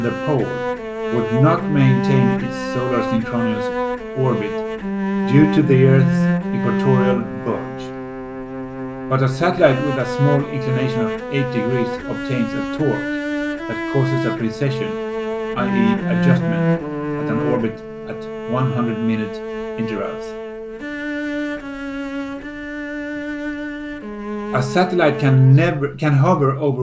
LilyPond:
\new Staff \with { instrumentName = "cello" } { \time 4/4 \tempo 4 = 75 c'8 b8 a4 g4 c'4 | b4 a4 g4 f4 | g4 c2. | c'8 b8 a4 b4 cis'4 |
d'4 e'4 a4. g8 | f8 e8 d4 a2~ | a2 d'4 cis'4 | d'2 gis4 a4 | }